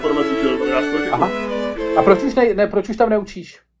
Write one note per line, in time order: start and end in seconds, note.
0.00 0.59 C#4
0.00 0.60 E4
0.00 1.18 A4
0.00 0.58 E5
0.59 1.17 D4
0.59 1.19 F#5
1.17 1.76 G#3
1.17 1.75 B3
1.17 1.75 B4
1.17 1.48 E5
1.48 1.77 D5
1.75 2.34 A3
1.75 2.32 E4
1.75 2.33 A4
1.75 2.35 C5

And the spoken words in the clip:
Porovec učil novinářskou etiku. Aha. A proč už, ne, ne, proč už tam neučíš?